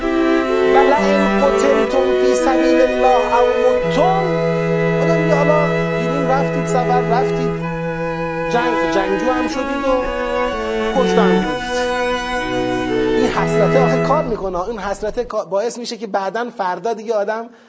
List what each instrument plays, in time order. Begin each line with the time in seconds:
0.00 cello C4, viola E4, violin G4 E5
0.45 viola F#4, violin A4
0.93 cello G3, viola G4, violin B4
1.43 cello A3
1.87 cello B3, viola F#4, violin D#5
2.39 viola E4
2.87 viola F#4
3.08 viola G#4
3.33 viola A4
3.80 cello E3, viola G#4, violin E5
6.66 violin G#4
7.60 viola E4, violin B4 G#5
8.58 cello E4
9.03 cello D#4
9.51 cello C#4, violin C#5
10.05 cello B3
10.46 cello A3, violin F#5
10.94 cello F#3, violin A4
11.44 cello B3, violin B4
12.37 cello B2, viola D#4
12.87 violin A4
13.31 cello E3, viola B3, violin G#4 E5